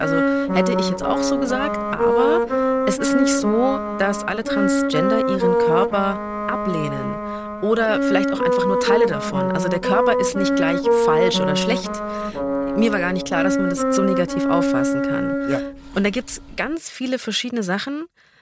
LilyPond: \new Staff \with { instrumentName = "bassoon" } { \time 4/4 \tempo 4 = 122 cis'4 fis4 cis4 gis4 | ais4 c'4 cis'4 gis4~ | gis4 cis'4 c'4 ais4 | gis1 |
cis'4 b4 ais8 gis8 fis4 | b4 cis'4 ais4 fis4 | gis4 cis2 cis'4 | c'4 cis'2. | }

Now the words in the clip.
Also hätte ich jetzt auch so gesagt, aber es ist nicht so, dass alle Transgender ihren Körper ablehnen oder vielleicht auch einfach nur Teile davon. Also der Körper ist nicht gleich falsch oder schlecht. Mir war gar nicht klar, dass man das so negativ auffassen kann. Ja. Und da gibt's ganz viele verschiedene Sachen.